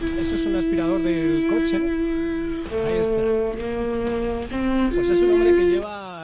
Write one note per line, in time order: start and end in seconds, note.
0.00 2.69 E4
2.69 3.58 A3
3.58 4.48 A#3
4.51 4.91 C4
4.91 5.81 F4